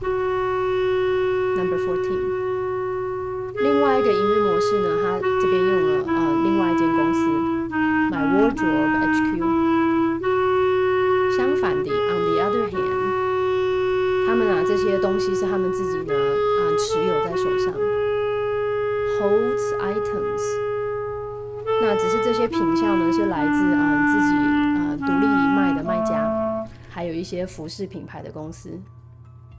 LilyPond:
\new Staff \with { instrumentName = "clarinet" } { \time 4/4 \tempo 4 = 72 fis'1~ | fis'16 gis'2 fis'4 e'8.~ | e'4~ e'16 dis'8 cis'8 dis'4 e'8.~ | e'16 fis'2 gis'4 fis'8.~ |
fis'2.~ fis'16 gis'8.~ | gis'16 a'8 fis'8 gis'2~ gis'8.~ | gis'2 a'4 e'4 | d'2 cis'4 a4 | }